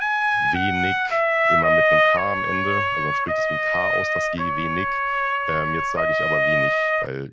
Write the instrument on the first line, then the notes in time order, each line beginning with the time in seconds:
trumpet
0.00 G#5
0.55 F#5
1.10 E5
1.63 D#5
2.17 C#5
3.27 D#5
4.38 C#5
5.96 D#5